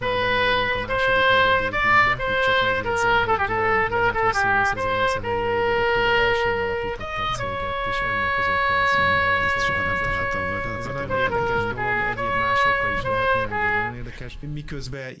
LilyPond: \new Staff \with { instrumentName = "oboe" } { \time 4/4 \tempo 4 = 138 b'2 c''2 | d''4 c''4. ais'4 a'16 g'16 | a'4 ais'8 a'8 g'4 c''4 | ais'1 |
dis''4 cis''2.~ | cis''1~ | cis''4. c''8 ais'4 gis'4 | cis''2 c''4 gis'4 | }